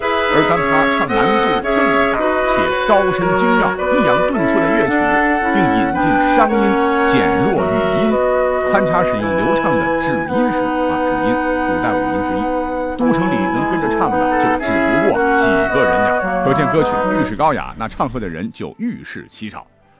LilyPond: <<
  \new Staff \with { instrumentName = "flute" } { \time 4/4 \tempo 4 = 111 e''2 fis''4 e''4 | dis''4 cis''2 d''4 | e''4 fis''2 g''4 | fis''2 e''4 dis''4~ |
dis''4 gis''2 fis''4~ | fis''1 | gis''2 fis''4 e''4 | fis''8 e''8 dis''4 cis''4 b'4 | }
  \new Staff \with { instrumentName = "oboe" } { \time 4/4 b'4 cis''4 dis''4 cis''4 | b'2 ais'4 b'4 | a'2. b'4 | cis''2 ais'4 b'4~ |
b'1~ | b'1~ | b'2~ b'8 a'8 gis'4 | fis'2~ fis'8 e'8 dis'4 | }
  \new Staff \with { instrumentName = "clarinet" } { \time 4/4 gis'2 a'4 gis'4 | fis'1 | e'4 d'4 e'4 d'4 | cis'2 fis'2~ |
fis'4 e'2 dis'4~ | dis'1 | e'2 dis'4 e'4 | cis'4 b4 ais4 b8 dis'8 | }
  \new Staff \with { instrumentName = "bassoon" } { \time 4/4 e'8 dis'8 cis'4 c'4 cis'4 | dis'8 e'8 fis'4 fis4 b4 | cis'4 d'4 cis'4 b4 | ais2 fis4 b4 |
b,4 e2 b4~ | b1 | e8 fis8 gis8 a8 b4 cis'4 | ais4 b4 fis4 gis8 fis8 | }
>>